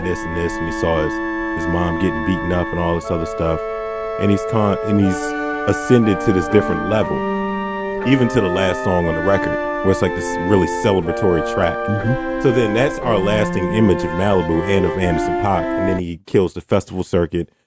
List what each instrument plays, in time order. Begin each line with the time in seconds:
0.00 double bass A3, viola E4, flute C#5, clarinet A5
3.02 viola A4, clarinet E5
5.00 double bass D4, flute D5, clarinet F#5
6.01 double bass A#3, viola D4, clarinet G5
6.52 double bass A3
7.00 double bass G3, viola G4, clarinet A#5
7.99 double bass C4, flute D#5, clarinet A5
9.01 double bass D4, viola F4, flute D5
10.01 double bass C4, flute A4
11.01 double bass A#3, flute D5, clarinet G5
11.99 double bass C4, viola E4, flute C5
13.03 double bass F3, viola F4, clarinet A5
14.04 double bass F4
14.51 double bass E4, viola G4
14.98 double bass D4, viola F4, flute F5
15.49 double bass C4, viola E4, flute E5